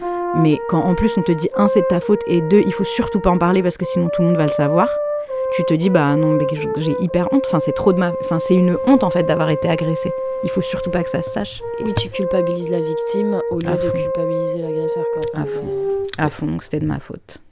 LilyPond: \new Staff \with { instrumentName = "horn" } { \time 4/4 \tempo 4 = 119 f'4 ais'2 c''4 | ais'2.~ ais'8 c''8 | d''2~ d''8 c''4 b'8 | c''4 a'8 b'8 c''2~ |
c''1~ | c''2. ais'4 | c''4 ais'2 c''4~ | c''4 ais'4. gis'8 g'4 | }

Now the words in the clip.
Mais quand en plus on te dit un c'est de ta faute et deux il faut surtout pas en parler parce que sinon tout le monde va le savoir, tu te dis bah non mais j'ai hyper honte. Enfin c'est trop de ma, enfin c'est une honte en fait d'avoir été agressée. Il faut surtout pas que ça se sache. Oui, tu culpabilises la victime au lieu À de fond. culpabiliser l'agresseur. quoi. À Enfin, fond. à fond c'était de ma faute.